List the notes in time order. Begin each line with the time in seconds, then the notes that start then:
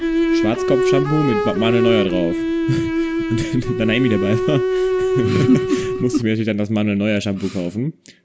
0.00 E4
0.55 F#4
1.04 G#4
1.55 F#4
2.09 E4
3.62 F#4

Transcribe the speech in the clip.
Schwarzkopf-Shampoo mit Manuel Neuer drauf. Und da Naomi dabei war, musste ich mir natürlich dann das Manuel Neuer Shampoo kaufen.